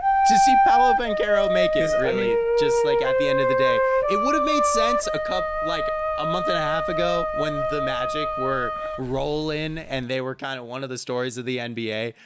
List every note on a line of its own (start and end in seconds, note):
0.00 1.00 G5
1.04 2.04 D#5
2.04 3.04 A#4
3.04 4.02 C5
4.02 5.02 D5
5.03 9.03 D#5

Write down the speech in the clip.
to see Paolo Banchero make it. 'Cause, I Really, mean- just like at the end of the day, it would have made sense a cup like a month and a half ago when the Magic were rolling and they were kind of one of the stories of the NBA.